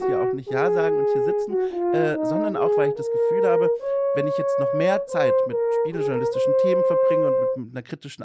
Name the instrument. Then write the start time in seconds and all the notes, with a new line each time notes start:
horn
0.00 F#4
0.46 G#4
1.49 F#4
1.71 F4
2.11 D#4
2.53 G#4
2.95 A#4
3.80 C#5
5.08 C5
5.49 A#4
5.93 G#4
6.12 A#4
6.32 C5